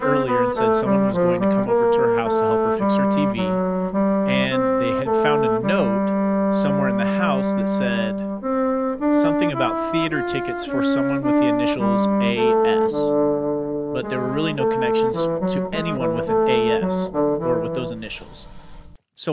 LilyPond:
\new Staff \with { instrumentName = "bassoon" } { \time 4/4 \tempo 4 = 107 c'8 b8 a8 g8 f8 g8 ais4 | a4 g4 fis4 g4 | c'4 a4 g2~ | g2. c'4 |
d'4 e'4 f'4 cis'4 | d'4 g4 a4 d4~ | d4 gis4 a4 e8 fis8 | gis8 e8 a4 fis8 d8 e4 | }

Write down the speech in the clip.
earlier and said someone was going to come over to her house to help her fix her TV. And they had found a note somewhere in the house that said something about theater tickets for someone with the initials AS. But there were really no connections to anyone with an AS or with those initials. So